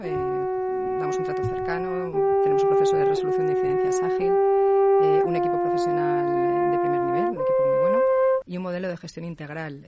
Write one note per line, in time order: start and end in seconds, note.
0.02 2.12 F#4
2.12 3.15 G4
3.15 4.19 F#4
4.19 5.23 G4
5.23 7.34 F4
7.36 8.41 C5